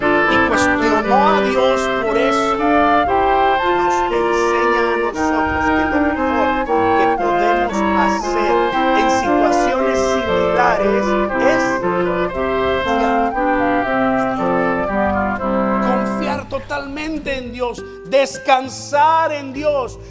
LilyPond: <<
  \new Staff \with { instrumentName = "flute" } { \time 4/4 \tempo 4 = 117 d''2. e''4~ | e''4 f''4 g''4 a''4 | ais''2 g''2 | gis''4 g''4 f''4 ais''4 |
gis''4 g''4 f''4 e''4 | d''2 c''4. d''8 | e''4 f''4 g''8 f''8 e''4 | d''2 c''2 | }
  \new Staff \with { instrumentName = "oboe" } { \time 4/4 a'4 g'8 a'8 b'4 c''4 | e''4 d''4 c''2 | d''2 ais'2 | c''4 cis''4 c''4 cis''4 |
c''2~ c''8 b'8 c''4~ | c''4 b'4 g'4 a'8 b'8 | c''2 g'2 | a'4 g'8 f'8 e'2 | }
  \new Staff \with { instrumentName = "clarinet" } { \time 4/4 f'8 e'8 d'4 g'2 | a'2 g'4 f'4~ | f'2 dis'2~ | dis'4 e'4 f'4 e'4 |
f'4 e'4 f'4 g'4 | a'4 g'8 f'8 e'4 f'4 | g'4 c'4 d'4 c'4~ | c'4 b4 g2 | }
  \new Staff \with { instrumentName = "bassoon" } { \time 4/4 d'8 c'8 b8 a8 g4 c'4 | cis'4 d'4 e'4 f'4 | ais2 dis4 dis'8 d'8 | c'4 ais4 gis4 g4 |
gis8 ais8 c'4 d'4 c'4 | f4 g4 c4 f4 | c4 a4 b4 c'4 | f4 g4 c2 | }
>>